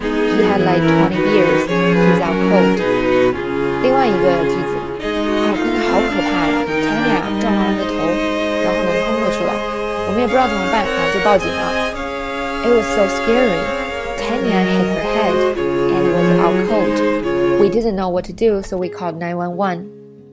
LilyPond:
<<
  \new Staff \with { instrumentName = "violin" } { \time 4/4 \tempo 4 = 108 gis'4. ais'8 b'4 cis''8 b'8 | ais'4 b'4 gis'2~ | gis'4 dis''4 f''2 | g''4 dis''2.~ |
dis''2~ dis''8 f''4 fis''8~ | fis''8 gis''4 f''2~ f''8~ | f''2 dis''2 | cis''2 c''4 cis''4 | }
  \new Staff \with { instrumentName = "violin" } { \time 4/4 dis'4 e'4 fis'4 gis'4 | fis'8 ais'8 gis'8 fis'8 f'2~ | f'4 gis'8 fis'8 f'4 ais'4~ | ais'2 c''2~ |
c''2~ c''8 cis''4.~ | cis''8 dis''4 cis''2~ cis''8~ | cis''2. c''4 | gis'1 | }
  \new Staff \with { instrumentName = "viola" } { \time 4/4 b4. cis'8 dis'4 cis'4~ | cis'4 dis'4 cis'2~ | cis'4 dis'4. c'8 d'4 | dis'8 d'8 dis'2. |
gis'2.~ gis'8 ais'8~ | ais'8 gis'2.~ gis'8~ | gis'4. ais'4. gis'8 fis'8 | f'2 dis'4 f'4 | }
  \new Staff \with { instrumentName = "cello" } { \time 4/4 gis8 fis8 e4 dis4 f4 | fis4 b,4 cis2~ | cis4 gis4 a4 ais4 | dis4 g4 gis2~ |
gis2~ gis8 cis'4 c'8 | ais8 c'4 cis'2~ cis'8~ | cis'8 c'8 ais8 gis8 fis4 gis4 | cis4 f8 fis8 gis4 cis4 | }
>>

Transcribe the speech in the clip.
He had like twenty beers. He's out cold. 另外一个句子，哦，刚才好可怕呀！Tanya 撞到了他的头，然后呢就昏过去了。我们也不知道怎么办啊，就报警了。It was so scary. Tanya hit her head and was out cold. We didn't know what to do, so we called nine one one.